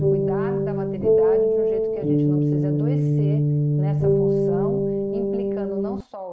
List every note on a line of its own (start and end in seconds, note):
0.00 1.00 G3
1.03 2.01 A3
2.01 4.00 D3
4.00 6.00 G3